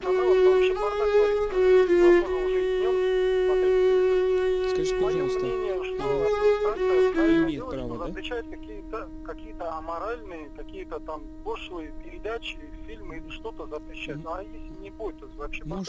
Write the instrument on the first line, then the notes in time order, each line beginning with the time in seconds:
viola
0.02 F#4
0.75 G#4
1.51 F#4
1.87 F4
2.25 F#4
5.99 G#4
6.75 F#4
7.14 E4
7.50 D#4